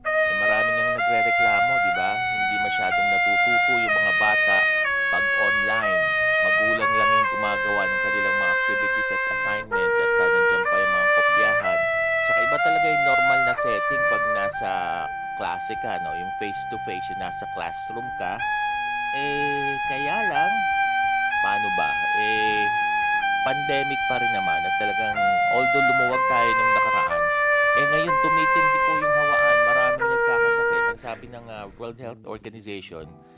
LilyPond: \new Staff \with { instrumentName = "trumpet" } { \time 4/4 \tempo 4 = 62 dis''4 f''4 fis''4 f''4 | dis''4 cis''4 dis''4 cis''8 c''8~ | c''2 ais'4 d''4 | e''4 f''4 d''4 g''4~ |
g''2. gis''4~ | gis''4 g''4 gis''2 | g''2 f''4 c''4 | d''4 c''4 d''4 ais'4 | }